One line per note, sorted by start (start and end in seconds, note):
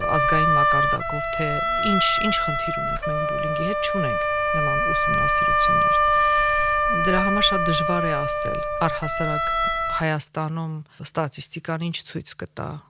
0.00 0.99 D5
0.99 2.99 E5
3.01 9.00 D5
9.00 10.00 E5